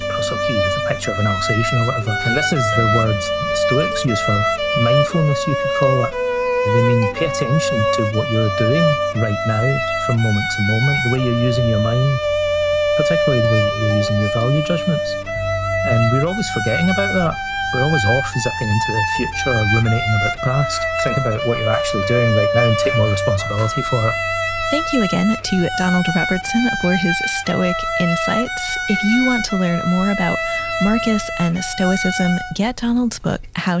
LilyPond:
\new Staff \with { instrumentName = "violin" } { \time 4/4 \tempo 4 = 59 d''4 e''4 fis''8 e''8 d''4 | e''8 d''8 cis''4 b'4 cis''4 | d''4 e''4 fis''4 d''4~ | d''2. e''4 |
fis''4 g''4 a''4 g''8 f''8 | e''4 d''2 e''4~ | e''4 fis''4 g''4 e''4 | fis''4 e''2 fis''4 | }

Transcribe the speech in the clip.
prosochi with a picture of an Alsatian or whatever. And this is the words that the Stoics use for mindfulness, you could call it. They mean pay attention to what you're doing right now from moment to moment, the way you're using your mind, particularly the way that you're using your value judgments. And we're always forgetting about that. We're always off zipping into the future or ruminating about the past. Think about what you're actually doing right now and take more responsibility for it. Thank you again to Donald Robertson for his Stoic insights. If you want to learn more about Marcus and Stoicism, get Donald's book, How